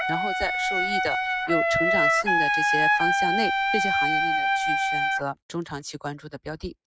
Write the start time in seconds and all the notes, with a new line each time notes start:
0.00 F#5
1.48 E5
2.25 G#5
2.99 G5